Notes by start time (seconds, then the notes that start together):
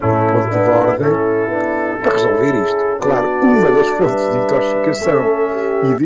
0.00 A2 A3 C#4 E4
0.50 B3 D4
1.00 A3 C#4 E4 A4
1.47 B3 D4
2.00 C#4 E4 A4
2.51 G#4
2.98 B3 D4 F#4 D5
3.52 A3
3.98 G3 B4 E5
4.99 A3 C#4 A4
5.51 G4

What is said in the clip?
um ponto de ordem para resolver isto. Claro, uma das fontes de intoxicação e de,